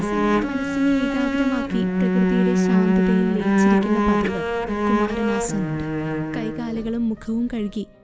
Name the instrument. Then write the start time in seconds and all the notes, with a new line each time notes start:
cello
0.00 G#3
0.42 C#4
1.70 F#3
3.40 G3
3.82 G#3
4.27 A#3
4.67 G#3
5.09 A#3
5.48 D#3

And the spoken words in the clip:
സമയം മനസ്സിനെ ഏകാഗ്രമാക്കി പ്രകൃതിയുടെ ശാന്തതയിൽ ലയിച്ചിരിക്കുന്ന പതിവ് കുമാരനാശാനുണ്ട് കൈകാലുകളും മുഖവും കഴുകി